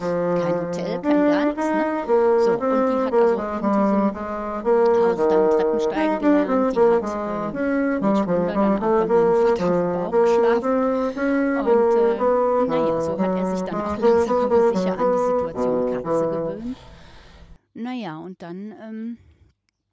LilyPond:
\new Staff \with { instrumentName = "bassoon" } { \time 4/4 \tempo 4 = 116 f2 d'4 dis'4 | ais4 c'4 ais8 gis8 g4 | gis4 ais4 dis4. dis'8 | d'8 c'8 ais8 gis4 cis'4 g8 |
f8 g8 a8 ais4 f4 ais8~ | ais8 c'4 cis'4 ais4 b8~ | b8 e4 fis4 gis8 ais8 b8 | ais8 fis8 b4 b,4 e4 | }